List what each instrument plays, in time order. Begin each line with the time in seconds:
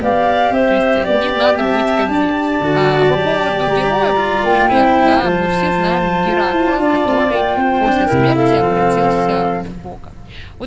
0.00 tuba B3, cello G4, clarinet D5, flute F5
0.50 tuba C4, clarinet C5, flute E5
1.04 tuba B3, clarinet D5, flute D5
1.57 tuba C4, clarinet E5, flute A5
2.08 tuba D4, clarinet D5
2.60 tuba D3, cello F#4
3.12 tuba F#3, cello G4
3.66 tuba G3, flute A#5
4.16 cello F4
4.43 tuba A#3, flute G5
4.68 tuba C4, cello E4, clarinet C5
5.22 tuba F3, cello F4, flute A5
6.26 tuba F4
6.51 tuba E4
6.78 tuba D4, clarinet D5
7.05 tuba C4
7.30 tuba A#3, flute G5
7.55 tuba C4, clarinet C5
7.85 cello D4
8.06 tuba C3, cello E4, clarinet A#4
8.34 clarinet A4, flute F5
8.60 tuba F3, cello C4